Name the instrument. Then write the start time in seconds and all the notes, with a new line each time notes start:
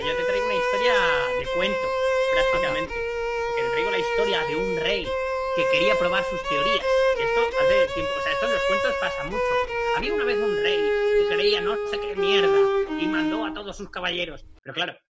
violin
0.00 B4
1.44 C5
2.88 A#4
5.04 C5
6.44 C#5
6.81 C5
7.15 A#4
7.51 C5
7.87 C#5
9.31 B4
9.67 A#4
10.04 G#4
12.15 G4
12.87 D#4